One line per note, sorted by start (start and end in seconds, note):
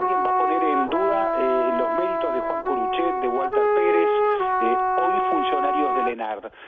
0.00 0.87 F#4
0.91 2.64 E4
2.64 3.51 F#4
3.51 4.38 G#4
4.38 6.12 F#4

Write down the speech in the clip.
alguien va a poner en duda eh, los méritos de Juan Curuchet, de Walter Pérez, eh, hoy funcionarios del ENARD?